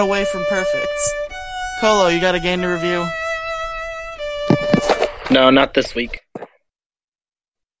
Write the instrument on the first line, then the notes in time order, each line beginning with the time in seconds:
violin
0.00 D5
1.29 F#5
2.57 E5
4.18 D5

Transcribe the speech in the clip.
away from perfect. Colo, you got a game to review? No, not this week.